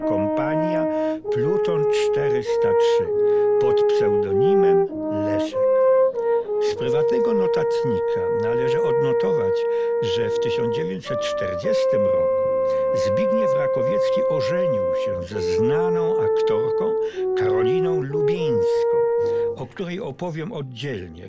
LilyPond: \new Staff \with { instrumentName = "horn" } { \time 4/4 \tempo 4 = 98 dis'2 gis'2 | ais'4 gis'2 g'4 | dis'4 c''4 ais'8 gis'8 ais'4~ | ais'1~ |
ais'2 d''4 c''4~ | c''1~ | c''4 a'2. | fis'4. gis'8 ais'2 | }